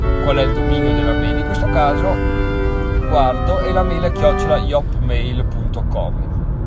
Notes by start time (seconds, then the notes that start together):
0.00 C#4 F#4 A4 E5
0.27 E4
0.53 D4 F#5
1.61 B3 G4 G5
1.92 F5
3.00 C4 D#5
3.29 B3
3.57 C3 A3 F#4
4.09 G3 B3 G4 D5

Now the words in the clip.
qual è il dominio della mail, in questo caso guardo e la mail è chiocciola yopmail.com